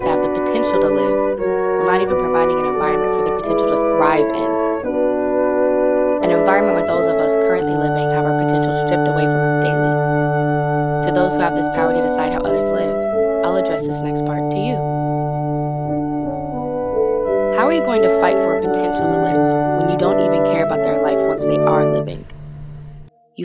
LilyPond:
<<
  \new Staff \with { instrumentName = "flute" } { \time 4/4 \tempo 4 = 87 b'2 cis''4 d''4~ | d''2 cis''4 b'4~ | b'4 e''2 fis''4~ | fis''1~ |
fis''2 e''2 | fis''1~ | fis''4 e''2 fis''4~ | fis''4 e''2 d''4 | }
  \new Staff \with { instrumentName = "horn" } { \time 4/4 fis'4 b'4 ais'4 b'4 | a'4 b'4 a'4 fis'4~ | fis'4 b'4 a'2~ | a'1~ |
a'4 b'2 a'4~ | a'1 | b'2 a'4. g'8 | a'8 fis'8 b'4 a'8 g'8 fis'4 | }
  \new Staff \with { instrumentName = "horn" } { \time 4/4 d'2 fis'2~ | fis'4 e'2 d'4~ | d'2 cis'4 d'4~ | d'1~ |
d'2. cis'4 | d'1~ | d'2 cis'4 d'4~ | d'2 cis'4 a4 | }
  \new Staff \with { instrumentName = "tuba" } { \time 4/4 b4 g4 fis4 b4 | fis4 gis4 a4 b4~ | b4 gis4 a4 d4~ | d1 |
d'4 b4 g4 a4 | d2. d'8 cis'8 | b8 a8 g4 a8 g8 fis8 e8 | d4 g4 a4 d4 | }
>>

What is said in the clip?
to have the potential to live, while not even providing an environment for their potential to thrive in an environment where those of us currently living have our potential stripped away from us daily. To those who have this power to decide how others live, I'll address this next part to you. How are you going to fight for a potential to live when you don't even care about their life once they are living? You